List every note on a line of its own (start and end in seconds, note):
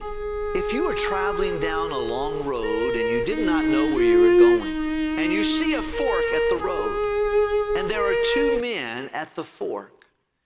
0.00 2.62 G#4
2.62 3.28 A#4
3.31 3.96 D#4
3.96 4.59 F4
4.59 5.91 D#4
5.93 6.58 A#4
6.59 7.91 G#4
7.94 8.60 A#4